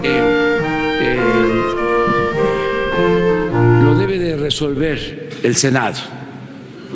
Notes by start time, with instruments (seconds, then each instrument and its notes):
0.00 double bass A#3, clarinet D4, viola A#4, oboe F5
0.58 double bass D#3, clarinet D#4, oboe G5
1.14 double bass A3, clarinet F4, viola C5, oboe F5
1.48 oboe D#5
1.75 double bass A#3, viola A#4, oboe D5
2.32 double bass D#3, clarinet G4, oboe C5
2.92 double bass F3, clarinet F4, viola A4
3.23 clarinet D#4
3.49 double bass A#2, clarinet D4, viola F4, oboe A#4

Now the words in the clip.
Eh, lo debe de resolver el Senado.